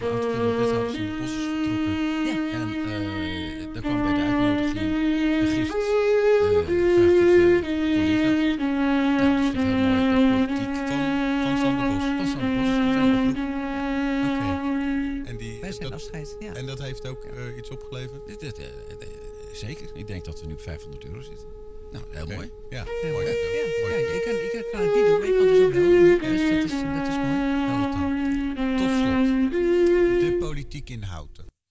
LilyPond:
\new Staff \with { instrumentName = "viola" } { \time 4/4 \tempo 4 = 63 ais4 dis'2. | d'4 dis'4 gis'4 f'4 | dis'4 cis'4 c'4 cis'4~ | cis'4 c'4 cis'2 |
gis'1~ | gis'1 | ais'2 gis'8 fis'8 f'8 dis'8 | cis'2 c'4 f'4 | }